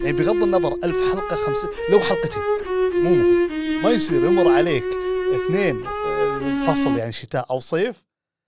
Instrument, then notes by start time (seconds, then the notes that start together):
viola
0.00 F4
0.87 F#4
1.16 G#4
1.77 A#4
2.31 G#4
2.65 F#4
2.91 F4
3.48 D#4
4.10 F4
4.66 F#4
5.84 G#4
6.40 C#4